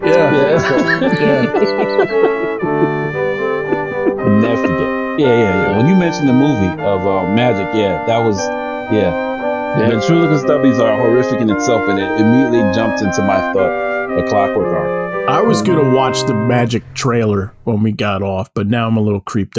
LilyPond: <<
  \new Staff \with { instrumentName = "trumpet" } { \time 4/4 \tempo 4 = 115 b'4 cis''4 d''4 e''4~ | e''4 d''2. | dis''2 f''4 g''4~ | g''4 f''2. |
g''2. f''4 | dis''2 f''4 g''4 | gis''4 g''4 f''4 dis''4 | d''2 c''2 | }
  \new Staff \with { instrumentName = "horn" } { \time 4/4 g'2 a'4 b'4 | a'8 e'8 fis'4 g'2~ | g'2 ais'2~ | ais'1 |
d''4 c''4 d''4 c''8 b'8 | c''2 ais'2 | c''8 d''8 dis''4 d''4 c''4~ | c''4 b'4 g'2 | }
  \new Staff \with { instrumentName = "trombone" } { \time 4/4 d'4 e'4 d'2 | cis'4 a4 b8 c'8 d'8 b8 | c'2 d'2 | dis'4 d'2.~ |
d'4 dis'4 d'4 g'4~ | g'4 gis'4 f'4 dis'4~ | dis'4 c'8 f'8 g'2 | gis'4 g'8 f'8 dis'2 | }
  \new Staff \with { instrumentName = "tuba" } { \time 4/4 g4 fis8 e8 fis4 g4 | a4 d4 g8 a8 b8 g8 | c'2 ais8 gis8 g8 f8 | dis4 ais2. |
b4 c'4 b4 g4 | c'2 d'4 dis'4 | c'2 b4 c'4 | f4 g4 c2 | }
>>